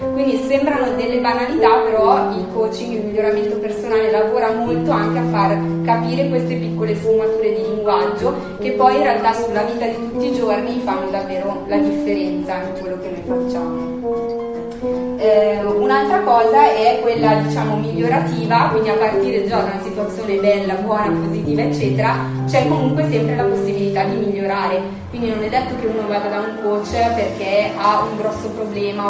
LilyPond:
\new Staff \with { instrumentName = "tuba" } { \time 4/4 \tempo 4 = 77 c'4 b4 a8 g8 fis4 | gis4 a4 e2~ | e4 a4 gis8 fis8 gis4 | ais4 b4 cis'4 d'4 |
cis'4 b4 ais4 b8 a8 | gis4 a4 d4 e4 | a8 g8 fis4 g8 fis8 e8 d8 | c4 d4 g2 | }